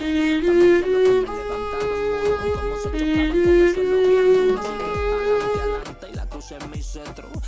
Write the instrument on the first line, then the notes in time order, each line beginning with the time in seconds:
viola
0.00 D#4
0.42 F4
0.82 F#4
1.27 G#4
2.93 D#4
3.32 F4
3.73 F#4
4.56 G#4